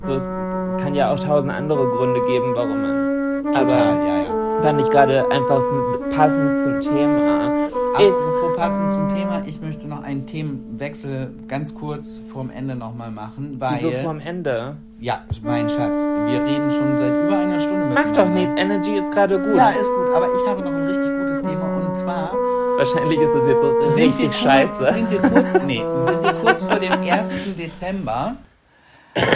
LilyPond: \new Staff \with { instrumentName = "bassoon" } { \time 4/4 \tempo 4 = 70 fis2 b4 cis'4 | d'4 a4 b4 cis'4 | d'4 b4 g4 a4~ | a1~ |
a2 d'2~ | d'2~ d'8 cis'8 b4 | cis'4 fis4 b4 ais4 | gis4 fis4 e4 fis4 | }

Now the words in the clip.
So, es kann ja auch tausend andere Gründe geben, warum man. Total, aber ja, ja. fand ich gerade einfach passend zum Thema. Äh, Apropos passend zum Thema, ich möchte noch einen Themenwechsel ganz kurz vorm Ende nochmal machen, weil. Wieso vorm Ende? ja, mein Schatz, wir reden schon seit über einer Stunde Mach miteinander. doch nichts, Energy ist gerade gut. Ja, ist gut, aber ich habe noch ein richtig gutes Thema und zwar Wahrscheinlich ist das jetzt so sind richtig kurz, scheiße. sind wir kurz, nee, sind wir kurz vor dem 1. Dezember.